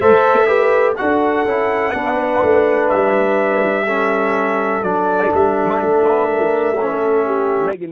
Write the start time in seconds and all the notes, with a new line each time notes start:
0.00 A3 A4 C5 E5
0.46 G4 B4
0.96 D4 F#4 A4 F#5
1.44 C#4 E4
1.93 B3 D4 B4
2.43 A3
2.89 G3 E5
3.85 C#4 A4
4.82 F#3 D4 D5
5.33 G3 E5
5.81 A3
6.28 A#4
6.78 C#4 A4
7.26 G4